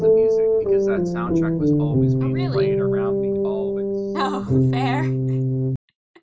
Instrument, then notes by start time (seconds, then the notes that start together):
tuba
0.00 A3
0.64 G3
0.96 F3
1.29 E3
1.58 D3
1.92 C3
2.52 G3
4.49 C3